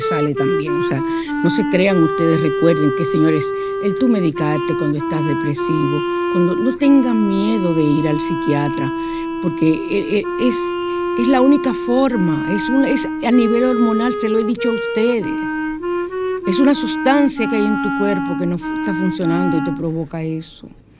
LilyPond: \new Staff \with { instrumentName = "clarinet" } { \time 4/4 \tempo 4 = 97 a'8 g'8 f'8 e'8 d'4 g'4~ | g'2. f'4 | e'4 f'2 e'4~ | e'1~ |
e'8 f'2. dis'8~ | dis'4. gis'2 ais'8~ | ais'8 dis'4 f'8 fis'8 f'8 dis'4 | cis'2 dis'4 cis'4 | }